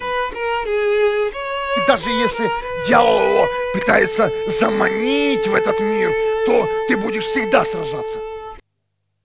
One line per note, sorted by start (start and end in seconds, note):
0.00 0.31 B4
0.34 0.65 A#4
0.65 1.31 G#4
1.32 1.98 C#5
2.02 2.32 B4
2.32 2.62 A#4
2.62 3.94 B4
3.94 8.56 A4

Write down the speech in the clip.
мир. И даже если дьявол его пытается заманить в этот мир, то ты будешь всегда сражаться